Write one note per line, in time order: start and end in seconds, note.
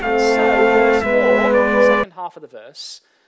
0.00 1.02 A3
0.00 1.03 C4
0.00 1.04 A4
0.00 1.01 F5
1.01 2.04 G#3
1.01 2.04 B3
1.01 2.04 B4
1.01 1.51 E5
1.53 2.04 D5